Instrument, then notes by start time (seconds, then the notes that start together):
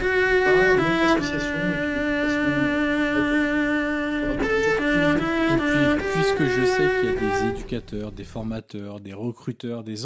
cello
0.00 F#4
0.78 E4
1.18 D4
4.43 A4
4.78 D4
5.18 E4
5.58 D4
6.00 G4
6.36 F#4
7.17 G4